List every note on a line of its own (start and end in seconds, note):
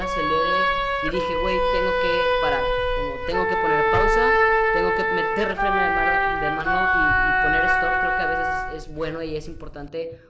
0.00 1.11 C#5
1.13 3.32 B4
3.32 5.54 A4
5.56 6.64 G4
6.64 8.86 F#4